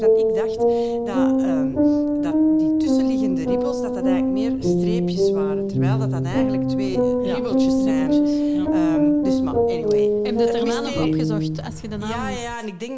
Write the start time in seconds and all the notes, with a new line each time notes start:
0.00 A3
0.57 A#3
1.13 C4
1.75 D4
2.29 D#4
2.86 C4
3.45 B3
4.01 C4
4.63 F3
5.16 G3
5.73 C3
6.33 C4
6.94 B3
7.50 C4
8.06 D4
8.65 D#4
8.94 D4
9.22 C4
9.53 A#3
9.82 G#3
10.35 A#3
10.95 D#3